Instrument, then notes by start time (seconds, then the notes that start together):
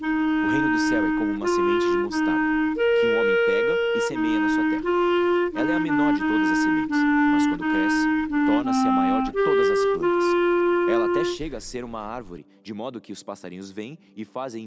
clarinet
0.00 D#4
1.41 F4
2.08 D#4
2.76 A#4
4.12 D#4
4.82 F4
5.51 D#4
5.86 D4
6.18 D#4
6.87 D4
7.58 D#4
8.28 D4
8.61 C4
9.33 G4
9.99 F4